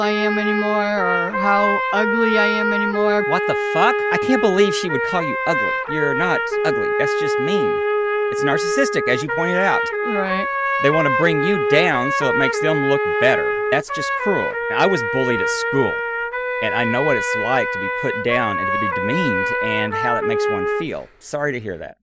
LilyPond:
\new Staff \with { instrumentName = "trumpet" } { \time 4/4 \tempo 4 = 92 gis'4. ais'8 c''4 ais'4~ | ais'8 gis'2. ais'8 | c''4 ais'4 gis'2~ | gis'2~ gis'16 ais'4 gis'8 cis''16~ |
cis''8. c''8 gis'4 cis''8 ais'8 gis'8.~ | gis'4~ gis'16 cis''8 b'8 ais'4.~ ais'16~ | ais'4 b'2. | cis''4 b'4. a'8 gis'4 | }